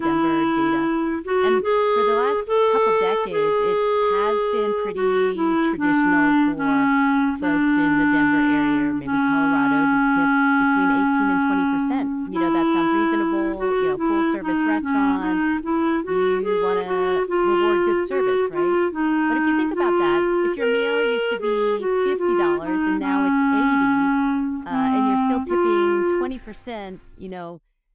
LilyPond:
\new Staff \with { instrumentName = "clarinet" } { \time 4/4 \tempo 4 = 73 e'4. fis'8 gis'4 a'4 | gis'2 fis'8 e'8 d'4 | cis'4 d'2 cis'4~ | cis'2. e'4~ |
e'8 fis'8 e'8 dis'8 cis'8 dis'8 e'8 fis'8 | gis'8 fis'8 f'4 fis'8 f'8 dis'4 | f'4 ais'4 gis'8 fis'8 f'8 dis'8 | cis'2 c'4 f'4 | }